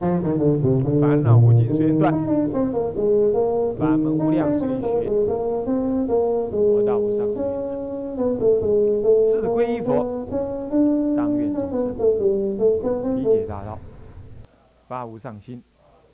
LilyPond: \new Staff \with { instrumentName = "tuba" } { \time 4/4 \tempo 4 = 143 f8 dis8 d8 c8 d4 ais,4 | dis4 dis'8 d'8 c'8 ais8 gis4 | ais4 dis4 dis'8 d'8 c'8 ais8 | gis8 ais4 c'4 ais4 gis8~ |
gis4. cis'2 b8 | a8 gis4 a4 ais4 b8~ | b8 cis'4 d'2 cis'8 | b8 a8 g4 a8 b8 c'8 a8 | }